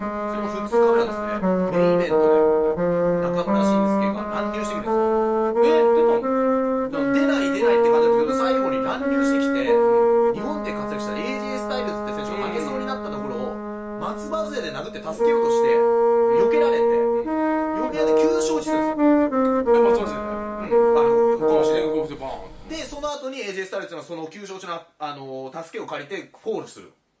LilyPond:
\new Staff \with { instrumentName = "bassoon" } { \time 4/4 \tempo 4 = 87 gis4 ais8 gis8 fis8 f8 dis4 | f4 g4 gis4 a4 | ais4 c'4 cis'4 ais4 | c'4 cis'4 ais4 gis4~ |
gis1~ | gis2 ais2~ | ais4 dis'4 dis4 dis'8 d'8 | c'8 ais8 gis4 ais4 dis4 | }